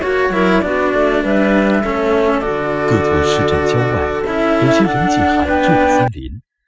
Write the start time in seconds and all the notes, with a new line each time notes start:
0.00 A#3 F#4 C#5
0.29 F#3 E4 A#4
0.61 B3 D4 F#4 D5
0.93 A3
1.22 G3 B4 E5
1.83 A3 C#4 A4
2.40 F#4 D5
2.46 D3
4.25 C#4 E4 E5
4.84 D4 F#5
5.44 B3 B4 G5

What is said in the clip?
各座市镇郊外，有些人迹罕至的森林，